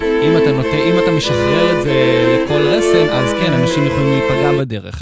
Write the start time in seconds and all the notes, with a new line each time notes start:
0.00 A3 C4 E4 A4
0.61 E4 A4 C5
1.22 G#3 F4 B4 D5
1.84 A3 E4 A4 C5
2.19 C4
2.46 B3 F4 G#4 D5
2.78 A3 A4
3.08 G#3 E4 B4
3.38 E3
3.69 A3 C5
4.03 A4
4.33 F4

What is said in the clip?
אם אתה נוטה, אם אתה משחרר את זה לכל רסן, אז כן, אנשים יכולים להיפגע בדרך.